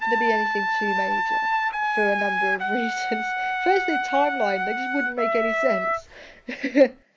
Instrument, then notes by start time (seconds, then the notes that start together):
trumpet
0.00 A5
1.72 G#5
2.59 F#5
5.17 E5